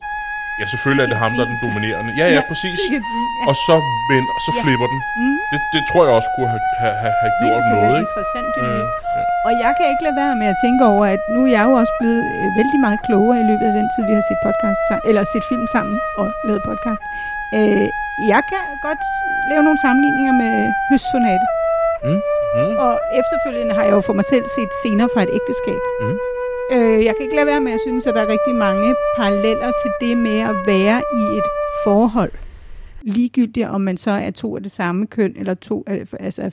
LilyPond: \new Staff \with { instrumentName = "flute" } { \time 4/4 \tempo 4 = 60 gis''2. ais''4~ | ais''4 gis''4 fis''4 f''4 | dis''4 f''4 fis''4 dis''4 | gis''4 fis''4 e''4 dis''4~ |
dis''4 gis''2 g''4~ | g''4 fis''8 e''8 d''4 e''8 d''8 | cis''4 b'2 a'4 | d''2 cis''4 d''4 | }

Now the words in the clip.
ja, selvfølgelig er det ham, der er den dominerende. Ja, ja, præcis. et svin, ja. Og så, vend, så Ja. flipper den. Mm. Det, det tror jeg også kunne have, have, have, have Helt gjort sikkert noget, ikke? interessant dynamik. Øh, ja. Og jeg kan ikke lade være med at tænke over, at nu er jeg jo også blevet øh, vældig meget klogere i løbet af den tid, vi har set podcast eller set film sammen og lavet podcast. Øh, jeg kan godt lave nogle sammenligninger med Høstsonate. Mm. Mm. Og efterfølgende har jeg jo for mig selv set scener fra et ægteskab. Mm. Øh, jeg kan ikke lade være med at synes, at der er rigtig mange paralleller til det med at være i et forhold. Ligegyldigt om man så er to af det samme køn, eller to af, altså af